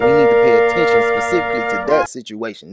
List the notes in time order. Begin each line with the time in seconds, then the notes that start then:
0.00 A#3 A#4 D5 F5
1.88 F4 G5
1.99 G#5